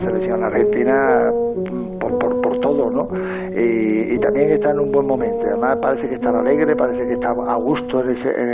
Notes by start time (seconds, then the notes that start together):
0.00 F#3
0.53 G#3
1.04 A#3
1.54 F#3
2.08 B3
3.09 F#3
4.15 G#3
5.18 A#3
6.21 B3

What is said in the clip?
selección argentina mm, por, por, por todo, ¿no? Y, también está en un buen momento. Además parece que está alegre, parece que está a gusto en, ese-